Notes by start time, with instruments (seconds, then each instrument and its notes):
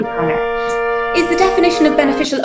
0.00 bassoon A#3, clarinet A#4, oboe D5, flute F5
1.69 clarinet G#4
1.99 oboe C5